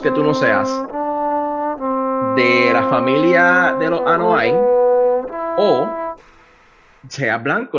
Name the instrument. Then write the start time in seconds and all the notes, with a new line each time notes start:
trombone
0.00 C4
0.89 D4
1.77 C4
3.95 B3
4.18 A3
4.39 B3
5.28 E4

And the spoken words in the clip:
que tú no seas de la familia de los Anoain o sea blanco.